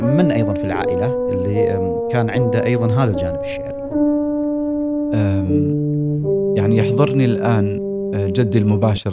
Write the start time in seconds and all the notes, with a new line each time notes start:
0.00 D4
0.80 B3
1.53 A#3
2.33 B3
3.12 C#4
3.90 D4
5.45 D3
6.22 G3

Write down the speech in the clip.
من أيضا في العائلة اللي كان عنده أيضا هذا الجانب الشعري. يعني يحضرني الآن آه، جدي المباشر